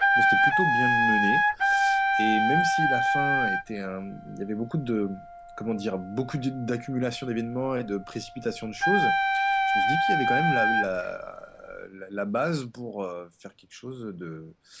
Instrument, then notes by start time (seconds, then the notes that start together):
trumpet
0.00 G5
0.50 G#5
1.59 G5
3.64 F5
8.80 G5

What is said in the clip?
mais c'était plutôt bien mené. Et même si la fin était un... Il y avait beaucoup de comment dire, beaucoup d'accumulation d'événements et de précipitation de choses, je me suis dit qu'il y avait quand même la, la, la- la base pour euh, faire quelque chose de.